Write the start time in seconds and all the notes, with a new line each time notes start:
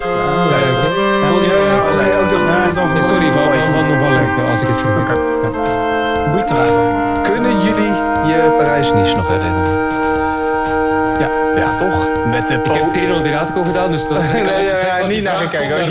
0.00 F3 G#4 C5 F5
0.90 G3 G4 D5
1.83 G2 B4
2.29 F4
2.73 C3 D#4 G4 C5
4.61 C4
5.08 A#3
5.52 A3 C5 F5
6.44 A#3 D4 A#4
6.92 G#3
7.36 G3 D#4 D#5
7.83 G#3 F5
8.31 A#3
8.72 D4
9.22 D#3 D#4 G5